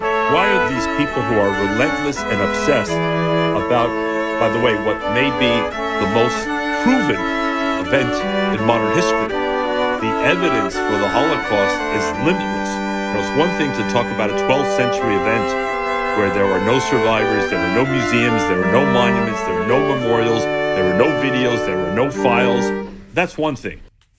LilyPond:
<<
  \new Staff \with { instrumentName = "violin" } { \time 4/4 \tempo 4 = 84 e''2 fis''4 e''4 | d''4 cis''2 d''4 | e''4 fis''4 e''4 d''4 | cis''4 d''4 e''4 fis''4~ |
fis''4 g''2. | d''4 e''2 fis''4 | g''4 f''4 e''4. d''8~ | d''2. ais'4 | }
  \new Staff \with { instrumentName = "trumpet" } { \time 4/4 cis''8 b'8 a'2 b'4 | gis'4 a'2~ a'8 gis'8 | a'2.~ a'8 b'8 | a'4 g'8 fis'8 e'4 a'4 |
d''8 c''8 b'2.~ | b'4 c''2. | d''8 e''4 d''4. cis''4 | a'2. g'4 | }
  \new Staff \with { instrumentName = "saxophone" } { \time 4/4 a'4 e'8 cis'8 d'8 cis'8 b4 | e'2. d'4 | cis'4 d'4 e'4 fis'4 | e'4 d'4 a'8 g'8 fis'8 e'8 |
d'1 | g'2. a'4 | g'8 e'8 f'8 a'8 ais'4 a'8 g'8 | fis'2. d'4 | }
  \new Staff \with { instrumentName = "cello" } { \time 4/4 a8 b8 cis'8 a8 d'4 gis4 | e4 a2 b4 | a4 d'4 cis'4 d'8 g8 | a4 b4 cis'4 d'8 cis'8 |
b8 a8 g2.~ | g4 c'4 b4. a8 | b8 cis'8 d'4 g4 a4 | d2. g4 | }
>>